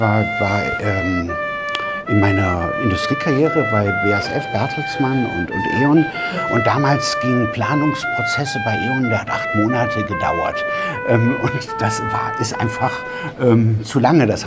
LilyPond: \new Staff \with { instrumentName = "trumpet" } { \time 4/4 \tempo 4 = 144 f''2 e''4 d''4~ | d''4 e''4~ e''16 d''4.~ d''16~ | d''16 e''4 f''4 g''4.~ g''16~ | g''4~ g''16 a''4 g''8 f''8 e''8.~ |
e''16 d''2 c''4 f''8.~ | f''16 g''4. f''8 e''4 d''8.~ | d''16 c''4 d''4 b'4.~ b'16 | a'2 b'2 | }